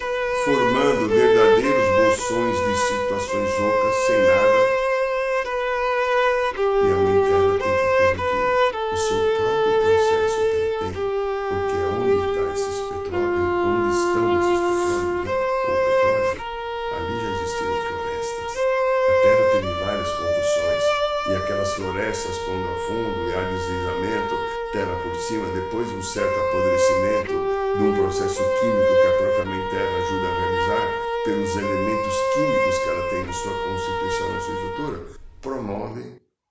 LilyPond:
\new Staff \with { instrumentName = "violin" } { \time 4/4 \tempo 4 = 55 b'4 a'8 c''8 b'4 c''4~ | c''4 b'4 g'4 c''8 b'8 | a'2 g'2 | f'2 c''4 ais'4~ |
ais'4 c''4 d''2 | ais'1 | c''4 g'4 c''4 ais'4~ | ais'4 c''4. ais'4. | }